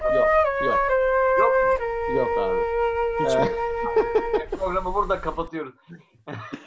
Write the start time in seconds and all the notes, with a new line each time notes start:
0.00 D#5
0.44 C#5
0.88 C5
1.78 A#4